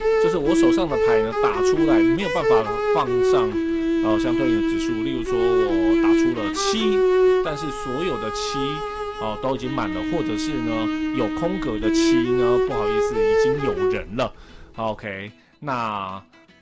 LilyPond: \new Staff \with { instrumentName = "viola" } { \time 4/4 \tempo 4 = 137 a'4 e'4 a'4 gis'8 fis'8 | e'4 b'8 a'8 gis'4 fis'4 | e'1 | fis'4 e'4. dis'8 g'8 fis'8~ |
fis'4 gis'2.~ | gis'2 dis'2~ | dis'2. e'4 | fis'4 gis'4 a'4 gis'8 fis'8 | }